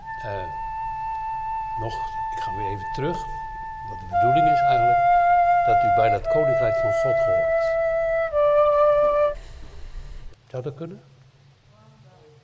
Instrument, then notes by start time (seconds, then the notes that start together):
flute
0.00 A5
4.11 F5
6.24 E5
8.30 D5